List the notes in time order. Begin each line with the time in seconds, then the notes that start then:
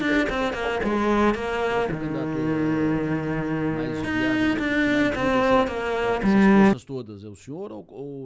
0.00 D4
0.29 C4
0.53 A#3
0.83 G#3
1.34 A#3
1.91 D#3
4.03 D#4
4.59 D4
5.14 C4
5.67 A#3
6.23 G3